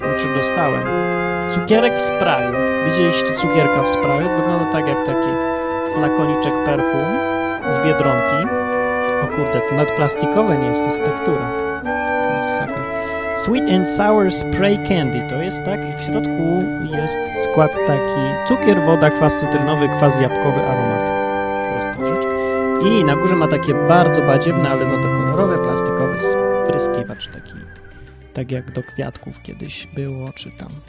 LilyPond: <<
  \new Staff \with { instrumentName = "trumpet" } { \time 4/4 \tempo 4 = 71 dis''4 f''4 g''4 dis''4 | f''8 g''16 f''16 a''2. | g''4 fis''8 e''8 d''4 e''4 | fis''2 g''4 e''4 |
fis''1 | g''4 ais''4 a''2 | g''2 e''4 c''4 | d''4 e''4 d''2 | }
  \new Staff \with { instrumentName = "horn" } { \time 4/4 c''2 d''4 c''4 | b'4 c''8 b'2~ b'8~ | b'4 cis''4 b'4 a'4~ | a'2 b'4 a'4~ |
a'1 | ais'8 c''8 d''2~ d''8 c''8 | b'2 g'2 | f'4 e'4 a'4 g'8 f'8 | }
  \new Staff \with { instrumentName = "trombone" } { \time 4/4 g'4 gis'4 g'2 | f'4 fis'4 e'4 fis'4 | e'4 cis'4 fis'4 e'4 | d'4 cis'4 d'4 e'4 |
d'1~ | d'4 g'2 fis'4 | d'2 c'2 | b4 c'2 b4 | }
  \new Staff \with { instrumentName = "tuba" } { \time 4/4 c'4 f4 b4 c'4 | d'4 dis'4 e'4 dis'4 | e'4 ais4 b4 cis'4 | d'4 a4 b4 cis'4 |
d'4 d2 d'4 | ais8 a8 g4 d'4 d4 | g2 c'4 e4 | d4 c4 f4 g4 | }
>>